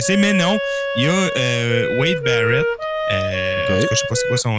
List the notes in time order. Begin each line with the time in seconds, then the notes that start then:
0.00 C#5
1.68 B4
2.21 A#4
2.78 D#5
3.32 C#5
4.12 B4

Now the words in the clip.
c'est. Mais non, il y a Wade Barrett. En tout cas, je sais pas c'est quoi son